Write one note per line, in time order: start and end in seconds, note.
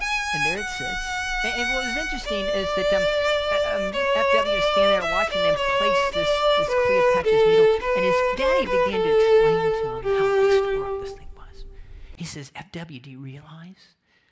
0.00 0.56 G#5
0.56 2.23 F#5
2.25 3.92 D5
3.93 4.45 C#5
4.45 5.01 D5
5.02 5.29 E5
5.31 5.56 D5
5.56 6.12 C#5
6.12 6.68 D5
6.68 7.23 B4
7.24 7.79 A4
7.81 8.36 B4
8.37 8.64 C5
8.66 8.91 B4
8.91 10.02 A4
10.02 11.13 G4